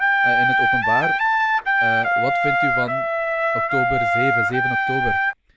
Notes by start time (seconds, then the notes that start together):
0.00 G5
0.82 A5
1.02 G5
1.19 A5
1.65 G5
2.04 F5
2.87 E5
3.69 F5
4.52 G5